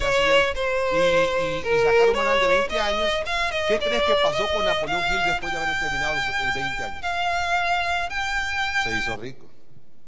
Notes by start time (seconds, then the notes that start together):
0.00 C#5
0.54 C5
1.63 A#4
2.14 C#5
2.69 D#5
3.26 F5
3.51 D#5
3.80 D5
4.32 D#5
4.86 F5
5.42 G5
7.02 F5
8.09 G5